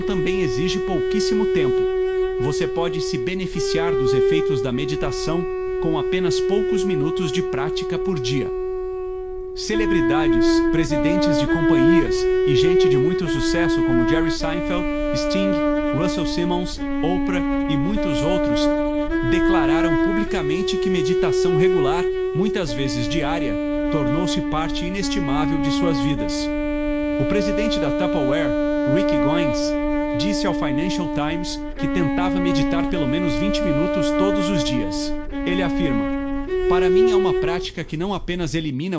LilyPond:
\new Staff \with { instrumentName = "viola" } { \time 4/4 \tempo 4 = 51 fis'2. g'4 | fis'1~ | fis'16 e'4 d'8 e'8 fis'4 e'8.~ | e'16 d'2 cis'4 d'8.~ |
d'16 e'4 fis'2 d'8.~ | d'4~ d'16 cis'4 d'4.~ d'16~ | d'2. cis'4 | d'2 cis'4 fis'4 | }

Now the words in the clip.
também exige pouquíssimo tempo. Você pode se beneficiar dos efeitos da meditação com apenas poucos minutos de prática por dia. Celebridades, presidentes de companhias e gente de muito sucesso como Jerry Seinfeld, Sting, Russell Simmons, Oprah e muitos outros declararam publicamente que meditação regular, muitas vezes diária, tornou-se parte inestimável de suas vidas. O presidente da Tupperware, Rick Goins, disse ao Financial Times que tentava meditar pelo menos 20 minutos todos os dias. Ele afirma: Para mim é uma prática que não apenas elimina